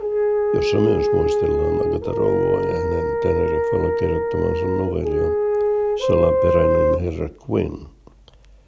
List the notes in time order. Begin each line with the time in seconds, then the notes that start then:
0.00 G#4
2.01 A#4
5.01 G#4
6.00 C5